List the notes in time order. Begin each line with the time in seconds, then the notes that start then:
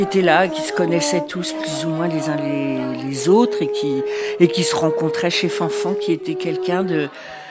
0.00 G4
0.21 F4
0.46 D#4
0.67 G#4
0.87 D4
1.34 D#4
3.12 G#4
4.41 A#4
5.30 G#4
6.17 F#4